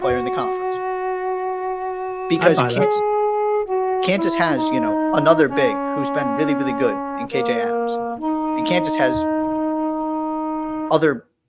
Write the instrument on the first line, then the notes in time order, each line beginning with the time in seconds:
saxophone
0.00 F#4
2.75 G#4
3.64 F#4
4.13 E4
4.53 D#4
5.45 C#4
7.28 A#3
8.18 D#4